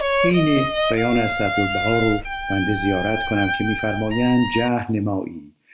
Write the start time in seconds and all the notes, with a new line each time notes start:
0.00 C#5
0.33 D#5
0.96 F5
2.24 G5
4.10 A#5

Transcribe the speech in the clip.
عین بیان از عبدالبها رو بنده زیارت کنم که میفرمایند جه نمایی